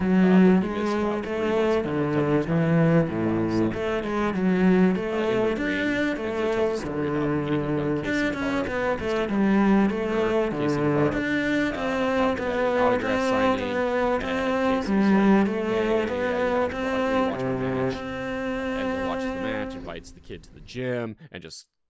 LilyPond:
\new Staff \with { instrumentName = "cello" } { \time 4/4 \tempo 4 = 97 fis4 gis4 a4 d4 | e4 a,4 a8 gis8 fis4 | a4 d'4 a4 d4~ | d4 d'8 cis'8 b8 a8 g4 |
a4 d4 d'4 c'4 | b4 c'4 b4 c'4 | g4 a4 b4 c'4 | c4 c'2. | }